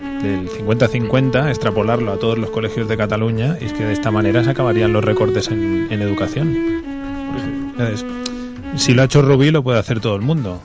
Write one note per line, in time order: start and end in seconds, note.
0.00 0.44 C#4
0.44 3.62 A3
3.63 4.08 D4
4.08 4.54 E4
4.56 4.98 F4
4.98 5.43 F#4
5.46 5.90 E4
5.90 6.35 D#4
6.39 6.83 E4
6.83 7.74 C#4
7.74 8.62 B3
8.62 9.08 C#4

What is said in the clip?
del 50-50, extrapolarlo a todos los colegios de Cataluña, y es que de esta manera se acabarían los recortes en, en educación. por Sí, sí. ejemplo. Entonces, si lo ha hecho Rubí, lo puede hacer todo el mundo.